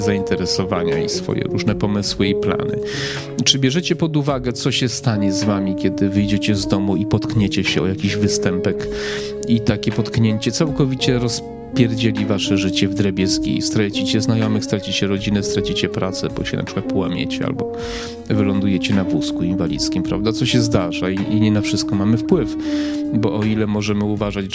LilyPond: \new Staff \with { instrumentName = "tuba" } { \time 4/4 \tempo 4 = 82 ais4 gis8 fis8 f8 fis8 gis4 | cis2. d'4~ | d'4 dis'4 dis4 gis4~ | gis2 cis'8 c'8 ais4 |
c'4 d'4 dis'4 c'4 | cis'4 gis4 cis'4 c'4 | ais4 c'4 d'4 dis'4 | d'4 dis'2 d'4 | }